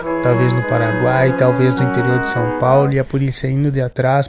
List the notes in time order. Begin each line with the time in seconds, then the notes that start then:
0.00 E3 E4 G#4 C#5
0.31 F#3
0.60 G#3 D#4 B4
0.90 F#3
1.16 F3 C#4
1.48 C#3
1.75 F#3 F#4 A#4
2.07 G#3
2.32 B3 D#4 G#4
2.61 G#3 B3 A#4
2.77 B4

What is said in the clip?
talvez no Paraguai, talvez no interior de São Paulo, e a polícia indo de atrás